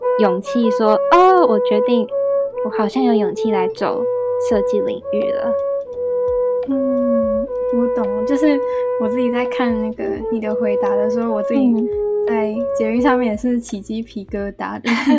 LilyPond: \new Staff \with { instrumentName = "horn" } { \time 4/4 \tempo 4 = 144 b'4 cis''8 b'8 cis''4 b'4~ | b'4 cis''4 b'8 a'8 gis'4 | a'4 b'2. | cis''2 b'2 |
cis''2 b'2~ | b'1 | g'8 a'8 b'2 cis''4 | gis'2 cis''4 b'4 | }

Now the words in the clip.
勇气说：“哦，我决定，我好像有勇气来走设计领域了。”嗯，我懂，就是我自己在看那个你的回答的时候，我自己嗯在捷运上面也是起鸡皮疙瘩的，